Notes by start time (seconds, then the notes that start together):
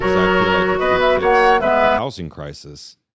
0.00 F#3 F#4 A#4 C#5
0.78 B3 B4 D#5
1.00 E5
1.21 A#3 C#5 F#5
1.60 G#3 B3 B4 E5